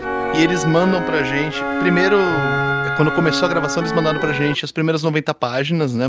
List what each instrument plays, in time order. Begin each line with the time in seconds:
0.00 double bass A#3, saxophone C#4, trumpet F#4, oboe F#5
0.75 double bass C4, saxophone D#4, trumpet G#4
1.51 double bass C#4, saxophone C#4, oboe F5
2.30 double bass C#3
3.05 double bass C#4
3.79 double bass A3, trumpet A4, oboe F#5
4.19 double bass G#3, trumpet B4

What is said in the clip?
E eles mandam pra gente. Primeiro, quando começou a gravação, eles mandaram pra gente as primeiras 90 páginas, né?